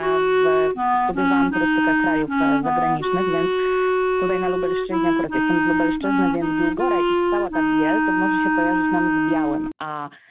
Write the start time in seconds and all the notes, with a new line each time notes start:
0.00 F#4
0.75 B3
1.13 C#4
1.50 D#4
2.27 C#4
2.61 B3
2.99 F#4
4.88 E4
5.28 D#4
5.99 C#4
6.38 D#4
6.76 F4
7.49 D#4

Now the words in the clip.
w, studiowałam turystykę krajów e, zagranicznych, więc Tutaj na Lubelszczyźnie, akurat jestem z Lubelszczyzny, więc Biłgoraj i cała ta biel to może się kojarzyć nam z białym, a